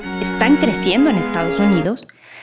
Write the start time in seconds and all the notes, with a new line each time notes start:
0.00 F#3 C#4 A#4 F#5
0.93 G#3 B3 G#4 F5
1.38 A#3 C#4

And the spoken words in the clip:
están creciendo en Estados Unidos,